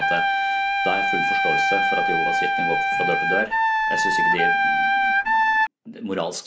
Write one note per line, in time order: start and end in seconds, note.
0.00 3.48 G5
3.50 4.37 A5
4.37 5.24 G5
5.25 5.67 A5